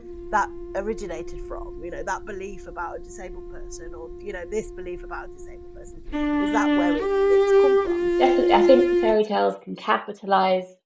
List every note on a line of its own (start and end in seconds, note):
0.00 6.09 F4
6.12 6.99 D4
6.99 7.85 G4
7.85 9.16 F4